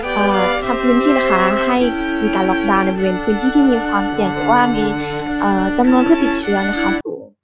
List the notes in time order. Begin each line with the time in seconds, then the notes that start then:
0.00 B3 G4 D5 G5
0.33 F5
0.59 C4 C5 E5
1.75 C#4 E4 A4 G5
2.96 D4 F#5
4.12 D3
5.26 D4
5.85 C#4 E4 A5
6.42 D4 F#5
6.75 E4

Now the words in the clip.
ทำพื้นที่นะคะให้มีการล็อกดาวน์ในบริเวณพื้นที่ที่มีความเสี่ยง หรือว่ามีจำนวนผู้ติดเชื้อนะคะสูง